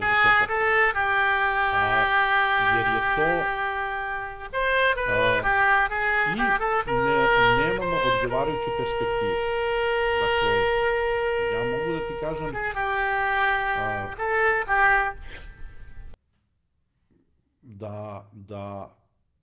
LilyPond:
\new Staff \with { instrumentName = "oboe" } { \time 4/4 \tempo 4 = 127 gis'4 a'4 g'2~ | g'1~ | g'4. c''4 b'4 g'8~ | g'8 gis'4 g'8 a'8 ais'4.~ |
ais'8 c''4 ais'2~ ais'8~ | ais'1~ | ais'2~ ais'8 gis'8 g'4~ | g'2 a'4 g'4 | }